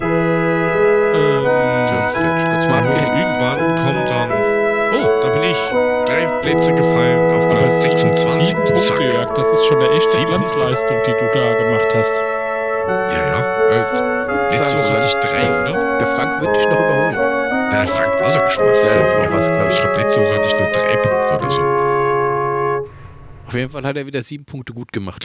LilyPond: <<
  \new Staff \with { instrumentName = "trumpet" } { \time 4/4 \tempo 4 = 84 e''2 fis''4 gis''4 | fis''4 gis''4 e''4 fis''4~ | fis''8 e''2.~ e''8~ | e''4 cis''2 e''4~ |
e''2 fis''2 | f''2 fis''4 gis''4 | fis''4 e''4 dis''4 e''4 | dis''2 cis''2 | }
  \new Staff \with { instrumentName = "horn" } { \time 4/4 b'1~ | b'2. cis''4 | b'4 gis'2. | b'4 a'2 cis''4~ |
cis''1~ | cis''2. c''4 | cis''8 dis''8 cis''4 c''4 cis''4~ | cis''4 c''4 gis'2 | }
  \new Staff \with { instrumentName = "trombone" } { \time 4/4 gis'2 dis'4 e'4 | dis'4 e'8 dis'8 e'2 | dis'4 b2. | e'2. a'4~ |
a'1 | gis'2 cis'4 dis'4 | cis'8 dis'8 e'8 fis'8 gis'2~ | gis'8 dis'8 gis'8 fis'8 f'2 | }
  \new Staff \with { instrumentName = "tuba" } { \time 4/4 e4 gis4 b4 e4 | b4 e8 fis8 gis4 a4 | b4 e2. | gis4 a2.~ |
a2 fis4 a8 b8 | cis'4. b8 ais4 gis4 | ais8 c'8 cis'4 gis8 fis8 e8 fis8 | gis2 cis2 | }
>>